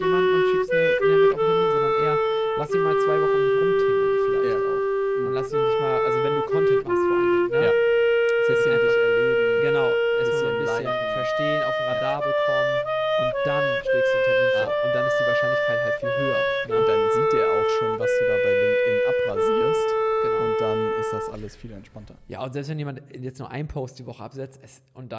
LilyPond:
\new Staff \with { instrumentName = "clarinet" } { \time 4/4 \tempo 4 = 90 fis'4 b'8 g'8 a'2 | g'1~ | g'16 a'4. g'8 f'4 ais'8.~ | ais'1~ |
ais'16 dis''2 d''4 dis''8. | cis''8. c''4~ c''16 d''2 | cis''4 a'2 b'4~ | b'4 a'2. | }